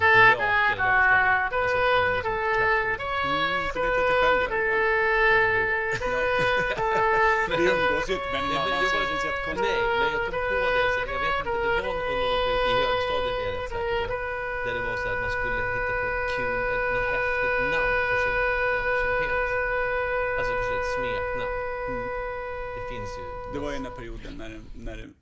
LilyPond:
\new Staff \with { instrumentName = "oboe" } { \time 4/4 \tempo 4 = 80 a'8 gis'8 fis'4 b'4 a'4 | cis''4 b'4 a'2 | b'4 a'4 b'8. cis''4~ cis''16~ | cis''8. ais'4 b'4 cis''8 ais'8 b'16~ |
b'2~ b'16 ais'8 b'4~ b'16~ | b'1~ | b'1~ | b'1 | }